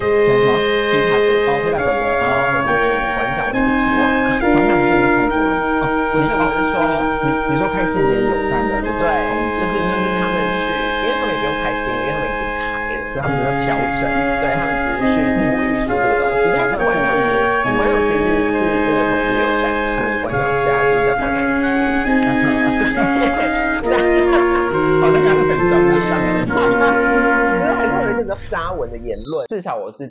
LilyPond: <<
  \new Staff \with { instrumentName = "trumpet" } { \time 4/4 \tempo 4 = 68 dis''2 f''4 g''4 | gis''4 f''4 g''2~ | g''4 ais''4 gis''2~ | gis''2. f''4~ |
f''4 dis''4 f''4 g''4 | gis''2. f''4~ | f''8 fis''8 gis''4 f''4 dis''8 cis''8 | c''2 ais'2 | }
  \new Staff \with { instrumentName = "oboe" } { \time 4/4 c''2 cis''2 | c''4 ais'2.~ | ais'2 c''2~ | c''2. gis'4~ |
gis'2 f'8 gis'8 cis''4~ | cis''4 c''2 cis''4 | gis'2. ais'4~ | ais'4 a'4 f'2 | }
  \new Staff \with { instrumentName = "viola" } { \time 4/4 gis'2. ais'4 | dis'4 f'4 dis'2~ | dis'1~ | dis'2. cis'4~ |
cis'4 dis'4 gis'4 ais'4 | dis'2. gis'4 | cis'4 dis'4 cis'8 dis'8 f'4 | fis'4 f'8 dis'8 cis'2 | }
  \new Staff \with { instrumentName = "tuba" } { \time 4/4 gis2 cis'4 ais4 | c'4 d'4 dis'2~ | dis'4 g4 gis2~ | gis2. cis4 |
cis'4 c'4 cis'4 ais4 | gis2. cis4 | cis'4 c'4 cis'4 ais4 | dis4 f4 ais2 | }
>>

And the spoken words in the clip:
什么？皮塔哥哥哦，皮塔哥哥，然后或者是馆长，我是不指望啊。馆长不是已经开过了吗？哦， 不是，我是说你你说开性别友善的这种空间，就是就是他们去，因为他们也不用开心了，因为他们已经开了，他们只是调整，对他们只是去呼吁出这个东西。但是馆长其实馆长其实是是那个同志友善的啦，馆长是他只是比较大男人主义一点。对，好像刚刚很双，是大男人主义，就是还是会有一些比较沙文的言论，至少我是。